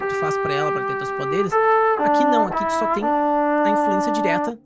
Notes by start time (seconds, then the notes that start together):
0.00 G4
1.51 A4
1.98 D4
2.52 E4
3.01 D4